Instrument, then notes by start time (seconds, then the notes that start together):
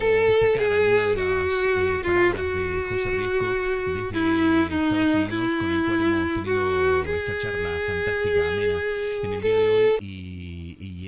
violin
0.00 A4
0.58 G#4
1.16 F#4
2.03 F4
2.36 F#4
4.13 E4
4.70 D#4
5.30 E4
6.45 F#4
7.05 G#4
9.42 A4